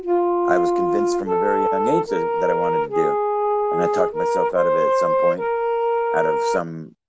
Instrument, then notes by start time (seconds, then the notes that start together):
saxophone
0.00 F4
1.23 A4
2.06 A#4
2.87 G#4
4.11 A#4
4.54 C5
5.36 A#4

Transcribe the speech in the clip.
I was convinced from a very young age that, that I wanted to do, and I talked myself out of it at some point, out of some